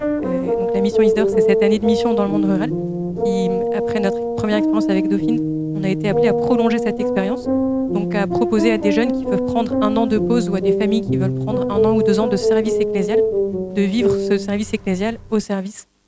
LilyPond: \new Staff \with { instrumentName = "tuba" } { \time 4/4 \tempo 4 = 133 d'8 c'8 ais4 a8 g8 a4 | ais4 dis4 f4 ais4~ | ais2 dis'4. dis8~ | dis4. ais2 b8~ |
b8 c'4 f4 f'8 e'8 d'8 | c'8 b4 c'4 f4 g8~ | g8 c4 b8 a4 b8 a8 | gis4 a8 g8 fis4 g4 | }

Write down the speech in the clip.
Euh, donc la mission Isidore, c'est cette année de mission dans le monde rural qui, après notre première expérience avec Dauphine, on a été appelé à prolonger cette expérience, donc à proposer à des jeunes qui peuvent prendre un an de pause ou à des familles qui veulent prendre un an ou deux ans de service ecclésial, de vivre ce service ecclésial au service